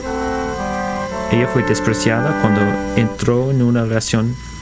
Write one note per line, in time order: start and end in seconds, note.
0.00 0.56 A3
0.00 0.50 C4
0.00 0.56 F#4
0.00 2.12 C5
0.50 1.08 G3
0.50 1.03 B3
0.56 1.09 G4
1.08 2.12 F#3
1.08 1.59 A3
1.08 2.14 A4
1.59 3.17 D4
2.12 3.18 G3
2.12 3.19 G4
2.12 3.21 B4